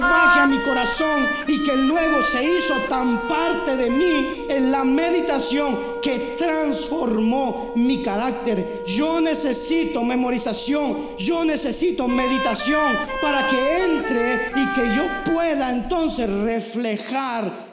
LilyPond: \new Staff \with { instrumentName = "oboe" } { \time 4/4 \tempo 4 = 124 f'4 ais'4 d''4 dis''4 | d''4 c''4 ais'2 | c''4 ais'2.~ | ais'1~ |
ais'1~ | ais'1~ | ais'4 c''4 d''4 c''4~ | c''8 ais'8 a'4 g'2 | }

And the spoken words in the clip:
baje a mi corazón y que luego se hizo tan parte de mí en la meditación que transformó mi carácter. Yo necesito memorización, yo necesito meditación para que entre y que yo pueda entonces reflejar